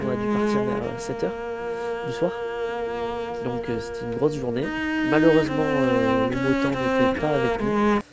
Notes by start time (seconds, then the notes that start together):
0.00 G#3
0.82 A#3
4.62 D#4
5.47 C4
6.33 C#4
6.73 C4
7.17 A#3
7.59 G#3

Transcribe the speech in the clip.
on a dû partir vers 7h du soir. Donc euh, c'était une grosse journée. Malheureusement, euh, le beau temps n'était pas avec nous.